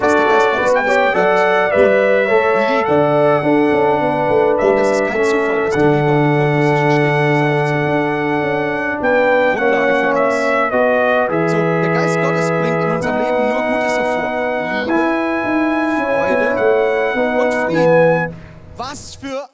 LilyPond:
<<
  \new Staff \with { instrumentName = "trumpet" } { \time 4/4 \tempo 4 = 105 d''4~ d''16 g''8. fis''4 e''4~ | e''4 fis''2. | e''2 fis''2~ | fis''2.~ fis''8. g''16~ |
g''8. fis''4 e''4 dis''4 e''16~ | e''2~ e''8. fis''4~ fis''16~ | fis''2 gis''2~ | gis''4 fis''2 gis''4 | }
  \new Staff \with { instrumentName = "horn" } { \time 4/4 a'4 b'8 cis''8 d''2 | cis''4 d''4 a'4 b'4~ | b'4 a'2.~ | a'2.~ a'8. b'16~ |
b'8. cis''2 b'4~ b'16~ | b'1~ | b'1 | cis''2 b'2 | }
  \new Staff \with { instrumentName = "trombone" } { \time 4/4 fis'4. g'8 a'4 b'4 | a'2 d'2~ | d'4 cis'4 d'2~ | d'1~ |
d'8. cis'2 fis'4 gis'16~ | gis'2~ gis'8. dis'4~ dis'16~ | dis'2 e'2~ | e'2 dis'4 b4 | }
  \new Staff \with { instrumentName = "tuba" } { \time 4/4 d'8 cis'8 b4 fis4 g4 | a4 d4 d'8 cis'8 b8 a8 | g4 a4 d2~ | d4.~ d16 d'4 cis'4 b16~ |
b8. ais2 b4 e16~ | e2~ e8. b4~ b16~ | b2 e'4 dis'4 | cis'8 b8 a4 b4 e4 | }
>>